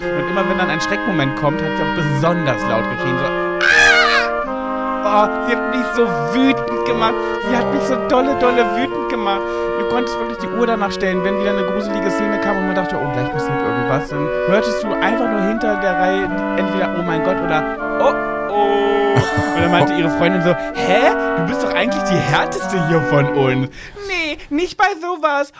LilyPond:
<<
  \new Staff \with { instrumentName = "flute" } { \time 4/4 \tempo 4 = 81 c''2 ais'4 c''4 | d''4 dis''8 d''8 c''4 dis''4 | d''2 dis''4 f''4 | d''2 cis''4 d''4 |
e''4 fis''2 d''4 | e''4 fis''4 e''2 | d''4 e''4 fis''4 e''4 | fis''8 e''8 d''4 cis''4 b'4 | }
  \new Staff \with { instrumentName = "oboe" } { \time 4/4 gis'2 ais'4 gis'4~ | gis'4 g'8 f'8 dis'4 f'4~ | f'4 ais'2 c''4 | ais'2. b'4 |
a'4. b'8 cis''4 b'4 | a'8 g'8 fis'4 b'4 a'8 g'8 | f'4 a'2 g'4 | fis'4. g'4 fis'4. | }
  \new Staff \with { instrumentName = "clarinet" } { \time 4/4 f'4 dis'2. | f'4 ais4 c'2 | ais4 f'4 g'4 f'4~ | f'2 fis'2 |
e'4 d'4 cis'4 fis'4 | e'4 d'2 cis'4 | a4 cis'4 d'2 | cis'4. b4 ais8 d'4 | }
  \new Staff \with { instrumentName = "bassoon" } { \time 4/4 f8 g8 gis4 g4 gis8 g8 | f4 dis4 gis4 a4 | ais4. a8 g4 a4 | ais2 fis4 b4 |
cis'4 d'4 ais4 b4 | cis'4 d'4 g4 a4 | d4 a4 d'2 | ais4 b8 g8 e8 fis8 b,4 | }
>>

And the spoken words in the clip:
Und immer wenn dann ein Schreckmoment kommt, hat sie auch besonders laut geschrien. So! Oh, sie hat mich so wütend gemacht. Sie hat mich so dolle, dolle wütend gemacht. Du konntest wirklich die Uhr danach stellen, wenn wieder eine gruselige Szene kam und man dachte, oh, gleich passiert irgendwas. Dann hörtest du einfach nur hinter der Reihe entweder, oh mein Gott, oder oh, oh. Und dann meinte ihre Freundin so, hä? Du bist doch eigentlich die härteste hier von uns. Nee, nicht bei sowas.